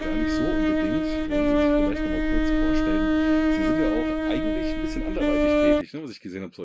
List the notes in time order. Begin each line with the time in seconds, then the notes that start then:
0.00 D#4
1.29 D4
1.94 D#4
5.19 D4